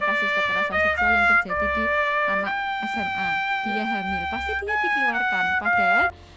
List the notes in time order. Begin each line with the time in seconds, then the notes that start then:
0.00 D5
0.71 D#5
0.96 F5
1.48 D5
2.45 G5
4.66 G#5
5.13 F#5
5.63 F5